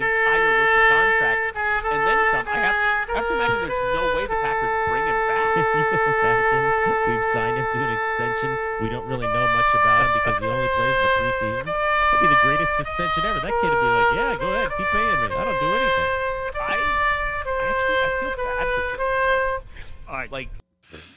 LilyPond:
\new Staff \with { instrumentName = "oboe" } { \time 4/4 \tempo 4 = 98 a'2~ a'8 gis'8 a'4 | gis'4 ais'4 b'4 a'4~ | a'1~ | a'2. d''4~ |
d''4 c''2 d''4~ | d''4 dis''4 ais'4. c''8 | d''4 c''2 d''4~ | d''8 c''4. b'4 c''4 | }